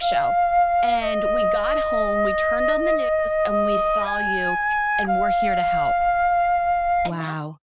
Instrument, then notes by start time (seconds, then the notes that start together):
flute
0.00 F5
1.00 D#5
4.04 G#5
5.06 F5